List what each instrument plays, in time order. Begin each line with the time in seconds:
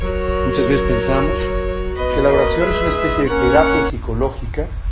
0.00 bassoon F#3, clarinet F#4, viola A#4, violin C#5
1.95 bassoon B3, viola B4, violin D#5
2.28 bassoon A#3
2.59 bassoon G#3, clarinet G#4, violin E5
3.24 bassoon A#3, clarinet C#4, viola C#5, violin F#5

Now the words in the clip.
Muchas veces pensamos que la oración es una especie de terapia psicológica